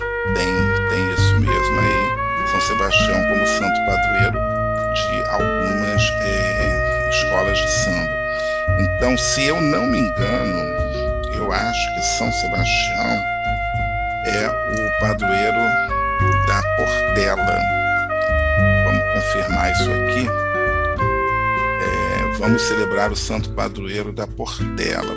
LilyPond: \new Staff \with { instrumentName = "trumpet" } { \time 4/4 \tempo 4 = 83 ais'2 c''4 cis''4 | dis''4 f''4 dis''2~ | dis''1~ | dis''1 |
f''1 | dis''4 f''4 cis''4 dis''4 | f''4 dis''2 f''8 dis''8 | d''4 c''2 ais'4 | }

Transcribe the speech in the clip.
Tem, tem isso mesmo aí, São Sebastião como santo padroeiro de algumas é, escolas de samba. Então, se eu não me engano, eu acho que São Sebastião é o padroeiro da Portela. Vamos confirmar isso aqui. É, vamos celebrar o Santo Padroeiro da Portela.